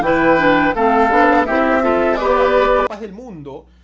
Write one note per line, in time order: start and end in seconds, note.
0.00 0.72 E3
0.00 0.37 E4
0.00 0.75 B4
0.00 0.74 G5
0.37 0.73 D4
0.75 1.10 A3
0.75 1.10 C4
0.75 1.46 A4
0.75 1.45 F5
1.10 1.47 B3
1.10 1.46 D4
1.45 2.19 C4
1.45 1.81 E4
1.45 1.82 G4
1.45 2.16 E5
1.81 2.17 F4
1.81 2.19 A4
2.16 2.87 B3
2.16 2.87 G4
2.16 2.87 B4
2.16 2.87 D5